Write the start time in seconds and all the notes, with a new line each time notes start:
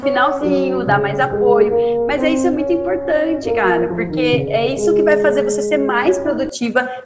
0.01 C#4
0.43 F#3
0.87 C#3
1.31 G#3
1.70 A#3
2.17 C4
2.56 C#4
3.45 A#3
3.89 F3
4.09 D#3
4.31 C#3
4.77 G#3
6.03 C#4
6.24 D#4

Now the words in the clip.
finalzinho, dá mais apoio. Mas é isso é muito importante, cara, porque é isso que vai fazer você ser mais produtiva,